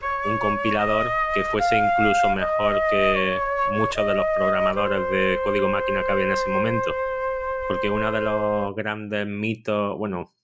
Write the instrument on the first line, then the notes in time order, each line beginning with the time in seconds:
flute
0.01 C#5
0.78 D#5
1.58 F5
2.38 D#5
3.14 C#5
3.94 D#5
4.74 C5